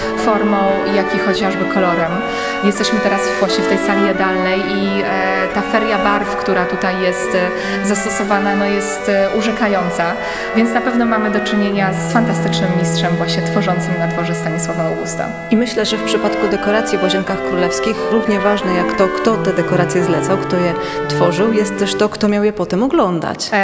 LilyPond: <<
  \new Staff \with { instrumentName = "trumpet" } { \time 4/4 \tempo 4 = 87 cis''4. d''8 e''4 fis''4 | d''4 e''4 fis''4 e''4 | fis''4 d''2~ d''8 e''8 | fis''2 e''2 |
dis''4 e''2.~ | e''2.~ e''8 f''8 | g''4 e''4 d''4 c''4 | b'4 a'2 b'4 | }
  \new Staff \with { instrumentName = "violin" } { \time 4/4 a'2~ a'8 b'8 cis''4 | b'4 a'8 g'8 fis'4 b'4 | cis''4 b'2~ b'8 cis''8 | d''2. cis''4 |
b'1~ | b'2. c''4 | d''4 g'4 a'8 b'8 e'8 fis'8 | g'2 a'4. g'8 | }
  \new Staff \with { instrumentName = "cello" } { \time 4/4 e'4 fis'4 e'4 cis'4 | fis'4 e'4 d'2 | cis'4 fis'2 g'4 | a'4 b'2 fis'4~ |
fis'4 gis'2.~ | gis'2. e'4 | d'4 c'4. b8 c'8 d'8 | e'2 d'2 | }
  \new Staff \with { instrumentName = "double bass" } { \time 4/4 a4 d'4 cis'4 ais4 | b4 cis'4 d'4 gis4 | ais4 b4. a8 g4 | d'4 b8 a8 gis4 ais4 |
b4 e2.~ | e2. a4 | b4 c'4 fis8 gis8 a4 | e8 d8 cis4 fis8 d8 g4 | }
>>